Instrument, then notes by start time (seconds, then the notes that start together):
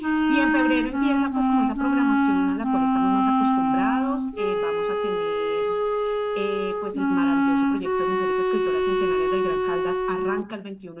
clarinet
0.00 D#4
0.89 C#4
1.29 C4
1.73 C#4
2.60 C4
4.33 G#4
6.94 C#4
7.81 F#4